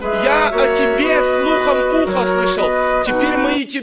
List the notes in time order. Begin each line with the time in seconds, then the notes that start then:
0.00 G#3 G#4 B4 E5
0.49 A#3 F#4 C#5
1.01 B3 B4 D#5
2.05 F#3 A#4 C#5
2.56 B3 B4 D#5
3.05 B2 D#4 F#4 B4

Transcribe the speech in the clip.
я о тебе слухом уха слышал, теперь мои